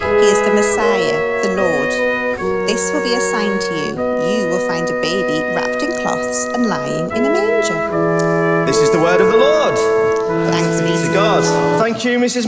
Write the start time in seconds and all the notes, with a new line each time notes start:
0.00 G#3 G#4 B4 E5
0.78 A#3 F#4 C#5
1.56 B3 D#5
1.97 B4
2.37 F#3 A#4 C#5
3.94 B3 B4 D#5
7.09 G#3 E4 E5
7.87 E3 G#4 D5
8.65 A3 A4 C#5
10.26 E3 B4
11.08 G#4
11.44 D4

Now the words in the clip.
He is the Messiah, the Lord. This will be a sign to you. You will find a baby wrapped in cloths and lying in a manger. This is the word of the Lord. Thanks be To God. Thank you, Mrs.